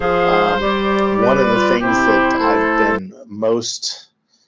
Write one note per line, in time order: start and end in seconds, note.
0.00 0.59 F3
0.00 0.58 G#4
0.00 1.17 C5
0.00 0.60 F5
0.58 1.80 G3
0.58 1.49 G4
0.58 1.81 D5
1.21 1.79 B4
1.50 1.80 F4
1.79 2.38 C3
1.79 2.99 E4
1.79 2.39 G4
1.79 2.99 C5
2.38 2.98 A3
2.38 2.99 A4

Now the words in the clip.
Um, one of the things that I've been most